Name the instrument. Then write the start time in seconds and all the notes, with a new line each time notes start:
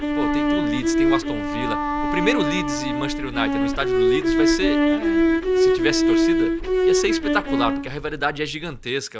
viola
0.00 D4
0.82 E4
1.23 D4
3.33 C#4
3.80 F#4
4.22 E4
4.60 D4
5.01 E4
5.42 F#4
5.78 E4
6.64 F#4
7.06 E4
7.22 D4
7.45 C#4